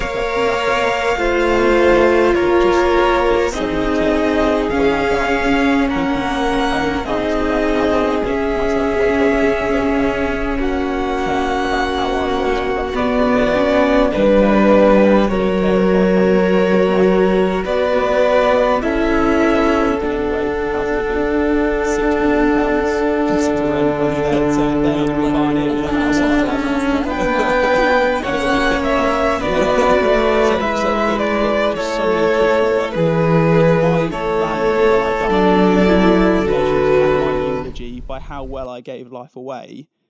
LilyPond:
<<
  \new Staff \with { instrumentName = "violin" } { \time 4/4 \tempo 4 = 51 f''2 cis''4 dis''4 | f''4 fis''4 dis''4 e''4~ | e''4 fis''2 d''4 | b'4 cis''2 d''4 |
e''4 fis''2.~ | fis''2. g''4 | fis''8 e''8 d''4 e''8 d''8 cis''4 | b'4 cis''4 d''4 b'4 | }
  \new Staff \with { instrumentName = "violin" } { \time 4/4 cis''4 c''4 ais'4 gis'4~ | gis'4 ais'4 gis'2~ | gis'4 fis'2. | b'4 ais'2 b'4 |
a'1~ | a'2. b'4 | cis''4 b'2 a'4 | gis'4 a'2. | }
  \new Staff \with { instrumentName = "viola" } { \time 4/4 ais'4 f'2 dis'4 | cis'2 dis'4 cis'4~ | cis'2. b8 cis'8 | d'4 fis'2. |
e'4 d'2.~ | d'1 | cis'4 fis'4 e'2~ | e'2 d'8 e'8 fis'4 | }
  \new Staff \with { instrumentName = "cello" } { \time 4/4 ais4 a4 ais4 c'4 | cis'4 ais4 c'4 cis'4~ | cis'4 ais2 b4 | g4 fis2 b4 |
cis'4 d'2. | d2 d'8 cis'8 b4 | ais4 b8 a8 gis4 a4 | e4 a4 fis4 d4 | }
>>